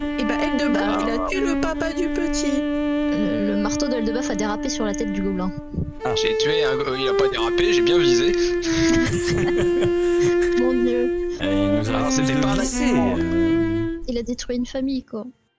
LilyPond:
\new Staff \with { instrumentName = "viola" } { \time 4/4 \tempo 4 = 137 d'2. cis'4 | d'1~ | d'1~ | d'4.~ d'16 a'2 g'16~ |
g'8. f'2. e'16~ | e'8. f'2.~ f'16~ | f'2 d'4 c'4~ | c'4 b4 e'2 | }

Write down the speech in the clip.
Et bah, Eldebaf, Ah. il a tué le papa du petit. Le, le marteau d'Eldebaf a dérapé sur la tête du gobelin. J'ai tué un. go- Il a pas dérapé, j'ai bien visé. Mon dieu. Euh, il nous arrive Alors, de pas glisser. euh, Il a détruit une famille, quoi.